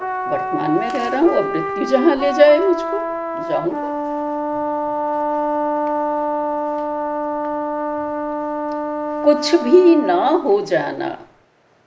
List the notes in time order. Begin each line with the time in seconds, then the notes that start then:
0.00 F#4
1.24 G4
2.18 F#4
2.47 E4
3.71 D4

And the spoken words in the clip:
वर्तमान में रह रहा हूँ, अब मृत्यु जहाँ ले जाए मुझको, जाऊँगा। कुछ भी ना हो जाना